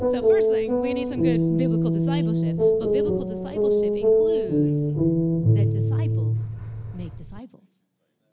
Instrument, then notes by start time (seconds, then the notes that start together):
tuba
0.00 B3
0.21 A3
0.68 B3
1.17 E3
2.58 A3
2.83 G#3
3.07 F#3
3.54 G#3
4.02 A3
4.49 D3
4.96 E3
5.43 A2